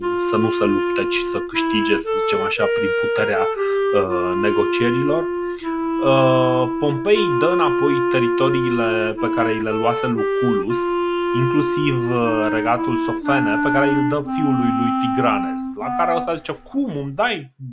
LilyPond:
\new Staff \with { instrumentName = "clarinet" } { \time 4/4 \tempo 4 = 118 f'2. e'4 | a'4 ais'4. a'8 g'4 | f'2. e'4~ | e'2 f'2~ |
f'2 e'4 a'4 | g'4 f'2. | dis'4 e'4 d'2 | c'2. b4 | }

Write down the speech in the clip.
să nu se lupte, ci să câștige, să zicem așa, prin puterea uh, negocierilor. Uh, Pompei dă înapoi teritoriile pe care îi le luase Luculus, inclusiv regatul Sofene, pe care îl dă fiului lui Tigranes, la care ăsta zice, cum îmi dai